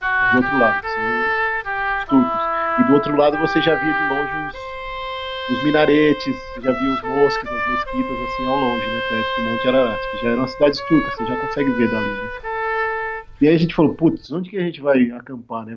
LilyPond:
\new Staff \with { instrumentName = "oboe" } { \time 4/4 \tempo 4 = 145 fis'4 g'4 a'2 | g'4 e'2. | g'2. c''4~ | c''1 |
e''4 a'4 d''4 c''4~ | c''1~ | c''2 cis''4 a'4 | b'2 a'2 | }